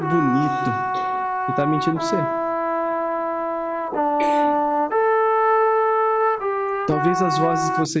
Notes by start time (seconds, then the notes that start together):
0.00 F#4
1.95 E4
3.94 D4
4.90 A4
6.40 G4
6.89 F#4